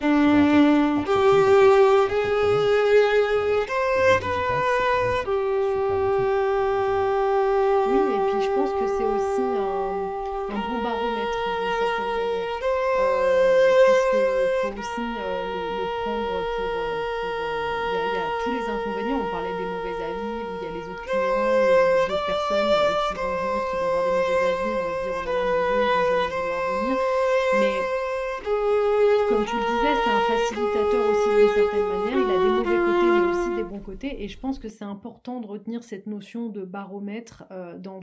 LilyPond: \new Staff \with { instrumentName = "violin" } { \time 4/4 \tempo 4 = 57 d'4 g'4 gis'4. c''8 | b'4 g'2.~ | g'2 ais'2 | c''2 ais'2~ |
ais'1 | c''4 d''4 c''2 | b'4 c''2 gis'4 | ais'4 gis'4. fis'8 f'4 | }